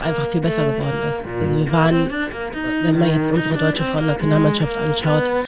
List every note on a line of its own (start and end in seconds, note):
0.00 0.42 A#3
0.44 0.82 A3
0.82 1.24 A#3
1.25 1.67 A#2
1.68 1.89 A#3
1.90 2.09 C4
2.09 2.30 D4
2.31 2.52 A#3
2.53 2.94 D#4
2.94 3.35 D#3
3.35 3.55 D#4
3.55 3.76 D4
3.78 3.98 C4
3.98 4.19 A#3
4.20 4.61 G#3
4.61 5.03 A#3
5.04 5.45 B3